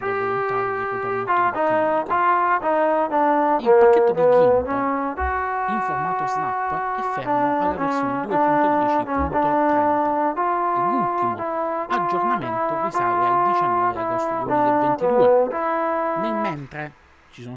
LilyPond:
\new Staff \with { instrumentName = "trombone" } { \time 4/4 \tempo 4 = 116 g'2~ g'8 f'8 dis'4 | f'4 dis'4 d'4 ais4 | b4 cis'4 fis'2~ | fis'2 d'4 cis'4 |
d'4. cis'8 d'2 | f'2 e'4 f'4 | e'4 f'2 e'4 | d'4 b4 e'2 | }